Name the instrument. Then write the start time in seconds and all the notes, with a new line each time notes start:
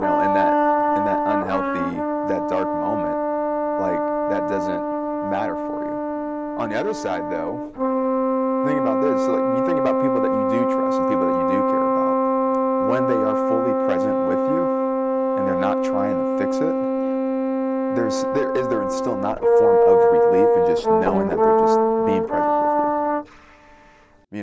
trombone
0.00 D4
1.48 C#4
1.92 D4
7.76 C4
19.37 A#3
20.82 A3
21.07 G3
21.33 A3
22.28 D4